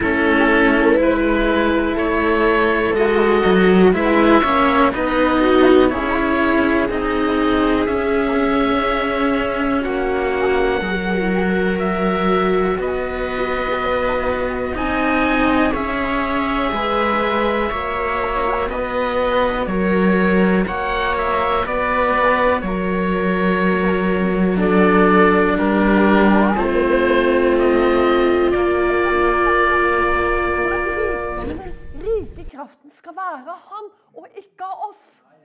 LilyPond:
<<
  \new Staff \with { instrumentName = "oboe" } { \time 4/4 \tempo 4 = 61 a'4 b'4 cis''4 dis''4 | e''4 dis''4 cis''4 dis''4 | e''2 fis''2 | e''4 dis''2 gis''4 |
e''2. dis''4 | cis''4 fis''8 e''8 d''4 cis''4~ | cis''4 d''4 ais'4 c''4 | dis''4 d''2. | }
  \new Staff \with { instrumentName = "viola" } { \time 4/4 e'2 a'2 | b'8 cis''8 b'8 fis'8 gis'2~ | gis'2 fis'4 ais'4~ | ais'4 b'2 dis''4 |
cis''4 b'4 cis''4 b'4 | ais'4 cis''4 b'4 ais'4~ | ais'4 a'4 g'4 f'4~ | f'1 | }
  \new Staff \with { instrumentName = "cello" } { \time 4/4 cis'4 e'2 fis'4 | e'8 cis'8 dis'4 e'4 dis'4 | cis'2. fis'4~ | fis'2. dis'4 |
gis'2 fis'2~ | fis'1~ | fis'4 d'2 c'4~ | c'4 ais2. | }
  \new Staff \with { instrumentName = "cello" } { \time 4/4 a4 gis4 a4 gis8 fis8 | gis8 ais8 b4 cis'4 c'4 | cis'2 ais4 fis4~ | fis4 b2 c'4 |
cis'4 gis4 ais4 b4 | fis4 ais4 b4 fis4~ | fis2 g4 a4~ | a4 ais2. | }
>>